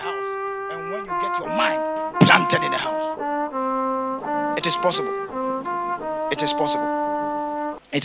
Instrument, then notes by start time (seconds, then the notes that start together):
trombone
0.01 G4
1.07 F4
1.44 D#4
2.13 F4
2.82 D#4
3.19 D4
3.51 C4
4.25 D4
4.61 F4
4.93 G4
5.31 C4
5.64 F4
6.00 D#4
6.35 D4